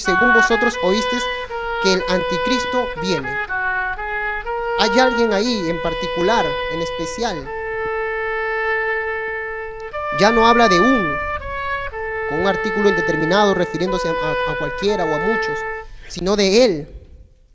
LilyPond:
\new Staff \with { instrumentName = "oboe" } { \time 4/4 \tempo 4 = 121 fis'4 gis'8 b'4. ais'4 | b'2 ais'8 gis'8 fis'4 | gis'4 ais'2 b'4~ | b'2. a'4~ |
a'1 | d''2. cis''4 | a'1 | b'2 a'2 | }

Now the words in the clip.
según vosotros oísteis que el anticristo viene. Hay alguien ahí en particular, en especial. Ya no habla de un, con un artículo indeterminado refiriéndose a, cualquiera o a muchos, sino de Él.